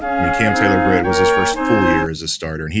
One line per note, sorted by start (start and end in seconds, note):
0.00 0.51 C#4
0.00 0.50 C#4
0.00 1.03 G#4
0.00 1.03 F5
0.50 1.02 C4
0.50 1.02 D#4
1.03 1.55 A#3
1.03 1.52 A#4
1.03 1.54 C#5
1.03 1.54 G5
1.52 2.06 C4
1.52 2.04 D#4
1.52 2.06 C5
1.52 2.06 G#5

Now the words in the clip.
I mean, Cam Taylor Britt was his first full year as a starter, and he